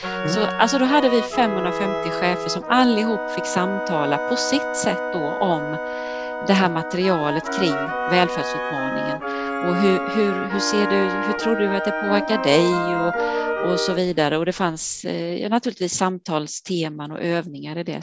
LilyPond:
<<
  \new Staff \with { instrumentName = "clarinet" } { \time 4/4 \tempo 4 = 137 cis''2 dis''4 e''4~ | e''2 fis''2~ | fis''1~ | fis''1 |
gis''4 fis''8 e''8 fis''4 gis''4~ | gis''4 f''2. | gis''2 g''2~ | g''4 f''4. dis''4. | }
  \new Staff \with { instrumentName = "trumpet" } { \time 4/4 ais'2 b'2~ | b'1~ | b'1~ | b'1~ |
b'4 ais'4 dis''2~ | dis''4 cis''2. | ais'1 | c''2 ais'2 | }
  \new Staff \with { instrumentName = "trombone" } { \time 4/4 fis'2. gis'4~ | gis'2 dis'2~ | dis'1~ | dis'1 |
e'8 dis'8 e'8 fis'2~ fis'8 | dis'4 gis'2. | f'2 dis'2~ | dis'2 d'4 g'4 | }
  \new Staff \with { instrumentName = "bassoon" } { \time 4/4 fis2 b4 e4~ | e2 b2~ | b1~ | b1 |
e'8 dis'8 cis'4 b2 | c'4 cis'2. | d'2 dis'4. d'8 | c'8 ais8 gis4 ais4 dis4 | }
>>